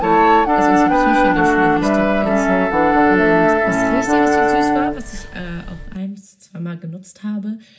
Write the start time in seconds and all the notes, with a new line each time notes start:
0.00 A3 E4 C#5 A5
0.44 D4 A4 F#5
0.89 B3 B4 G5
1.33 A3 F#4 F#5
1.80 G3 B4 E5
2.25 C#4 A4
2.47 F#3
2.70 E3 D4 F#5
2.94 D3
3.17 A3 E5
3.61 A2 C#4
4.04 D3 D4 F#5